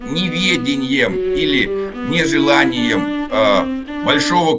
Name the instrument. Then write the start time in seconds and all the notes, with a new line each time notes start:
viola
0.00 B3
1.08 F#3
1.65 G3
1.93 B3
2.20 E4
2.75 D4
3.29 C4
3.87 D4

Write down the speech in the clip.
неведением или нежеланием э, большого